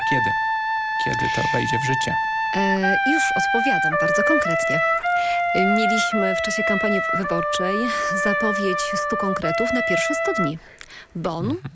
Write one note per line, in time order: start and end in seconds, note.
0.00 2.78 A5
2.81 3.91 G5
3.91 4.44 D5
4.44 4.99 E5
5.02 6.11 F5
6.11 7.22 E5
7.23 9.42 D5
9.42 10.53 E5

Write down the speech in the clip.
Kiedy? Kiedy to wejdzie w życie? E, już odpowiadam bardzo konkretnie. Mieliśmy w czasie kampanii wyborczej zapowiedź 100 konkretów na pierwsze 100 dni. Bon mhm.